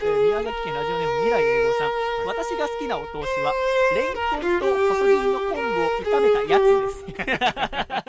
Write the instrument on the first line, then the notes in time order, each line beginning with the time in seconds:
violin
0.00 G#4
0.45 A#4
3.22 C5
4.14 A#4
4.42 F4
4.61 G4
5.55 A#4
6.04 G#4
6.47 G4